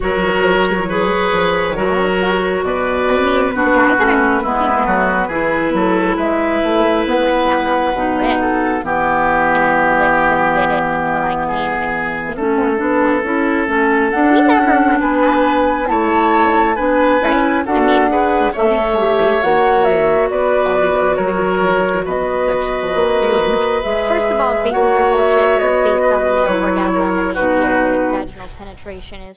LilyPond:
<<
  \new Staff \with { instrumentName = "flute" } { \time 4/4 \tempo 4 = 68 cis''2. d''4 | b'2. e''4 | fis''2 e''2~ | e''1 |
fis''4 gis''4 a''4 gis''4 | fis''4 e''4 fis''8 e''8 d''4 | cis''4 dis''2 e''4 | fis''8 e''8 dis''4 cis''4 b'4 | }
  \new Staff \with { instrumentName = "oboe" } { \time 4/4 ais'4 b'4 ais'4 b'4 | fis'4 e'8 fis'8 gis'8 a'8 b'4~ | b'4. a'8 g'2~ | g'4 gis'4 a'2~ |
a'4 b'4 cis''4 b'4 | a'8 b'8 cis''2 b'4 | ais'4 b'2. | cis''4. b'4 ais'8 fis'4 | }
  \new Staff \with { instrumentName = "clarinet" } { \time 4/4 fis'4 gis'4 fis'2 | d'8 cis'8 b4 e'2~ | e'4 dis'4 b2~ | b2 cis'8 d'8 e'8 cis'8 |
d'2 e'4 d'8 e'8 | fis'8 gis'8 a'8 g'8 fis'2~ | fis'2. gis'4 | fis'2 e'4 dis'4 | }
  \new Staff \with { instrumentName = "bassoon" } { \time 4/4 fis4. f8 fis4 b,4 | b8 a8 gis8 fis8 e8 fis8 gis8 a8 | b4 b,4 e2~ | e2 a8 b8 cis'8 a8 |
d'8 cis'8 b4 a4 b8 cis'8 | d'4 a4 ais4 b4 | fis4 b4 ais4 gis4 | ais4 b4 fis4 b,4 | }
>>